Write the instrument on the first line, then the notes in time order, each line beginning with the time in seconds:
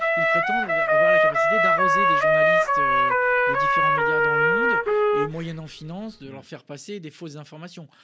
trumpet
0.00 E5
0.43 F#5
0.68 E5
0.87 D#5
1.34 E5
1.78 C#5
2.20 D#5
2.66 C#5
3.10 B4
3.54 C#5
3.97 A#4
4.86 G#4